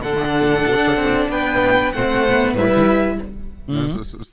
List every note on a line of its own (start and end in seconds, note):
0.00 0.64 D3
0.00 1.95 D4
0.00 1.30 A4
0.00 1.29 F#5
0.66 0.96 D4
0.96 1.28 C4
1.28 1.92 B3
1.28 1.94 B4
1.28 1.91 G5
1.91 2.54 A3
1.91 2.27 C4
1.91 2.52 C5
1.91 2.55 F#5
2.28 2.59 B3
2.52 3.18 G3
2.52 3.16 B4
2.52 3.21 E5
2.59 3.22 E4